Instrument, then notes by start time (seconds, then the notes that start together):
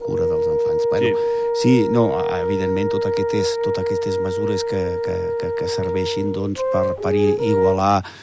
horn
0.00 A#4
6.55 C5
6.98 G#4
7.38 A#4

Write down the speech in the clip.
cura dels infants. Bueno, Sí. sí. no, evidentment, tot aquestes, totes aquestes mesures que, que, que, que serveixin doncs, per, per igualar